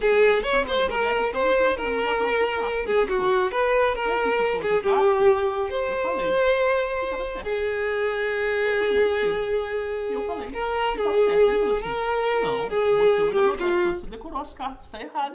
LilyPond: \new Staff \with { instrumentName = "violin" } { \time 4/4 \tempo 4 = 137 gis'4 cis''8 c''8 ais'4 c''4 | ais'2~ ais'8 gis'8 fis'4 | b'4 ais'4. gis'8 g'4~ | g'4 c''2.~ |
c''4 gis'2.~ | gis'1 | ais'4 gis'2 ais'4~ | ais'4 gis'4. g'8 f'4 | }